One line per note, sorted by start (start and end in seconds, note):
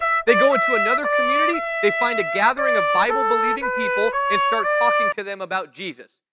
0.00 0.25 E5
0.27 0.50 D5
0.50 1.02 E5
1.03 1.52 D5
1.52 2.55 E5
2.56 3.08 D5
3.09 3.60 A4
3.61 4.12 B4
4.12 4.63 C#5
4.63 5.12 D5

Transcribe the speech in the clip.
They go into another community, they find a gathering of Bible believing people and start talking to them about Jesus.